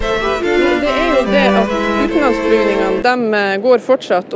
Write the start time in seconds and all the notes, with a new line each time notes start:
0.00 A3 A4 C5 E5
0.20 G4 B4
0.39 D4 F4 A4 F5
0.60 B4
0.83 C4 G4 C5 E5
1.25 G3 B4 D5
1.66 G#3 E4 E5
2.06 A3 A4 C5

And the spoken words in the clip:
Jo, det er jo det at utenlandsflyvningene de går fortsatt.